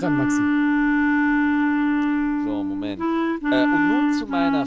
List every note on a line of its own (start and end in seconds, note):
0.00 2.96 D4
2.96 3.38 E4
3.41 4.25 D4
4.25 4.66 C#4